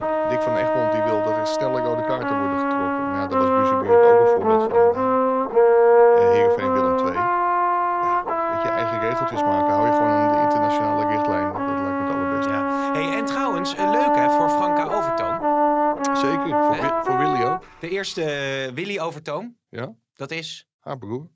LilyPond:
\new Staff \with { instrumentName = "trombone" } { \time 4/4 \tempo 4 = 109 dis'1 | cis'2 c'4 ais4 | a8 ais8 c'4 ais2 | c'4 f'2 e'4~ |
e'4 d'2.~ | d'4 cis'2.~ | cis'4 d'2 e'4 | d'4 cis'4 d'8 e'8 fis'4 | }